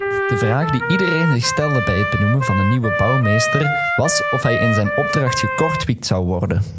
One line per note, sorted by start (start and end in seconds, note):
0.00 0.59 G4
0.61 0.79 A4
0.79 1.40 A#4
1.42 1.60 C5
1.60 2.39 D5
2.39 2.79 C5
2.82 3.22 D5
3.22 3.62 D#5
3.62 4.02 F5
4.03 4.43 D5
4.43 4.83 D#5
4.84 5.24 D5
5.25 5.83 C5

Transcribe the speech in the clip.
De vraag die iedereen zich stelde bij het benoemen van een nieuwe bouwmeester was of hij in zijn opdracht gekortwiekt zou worden.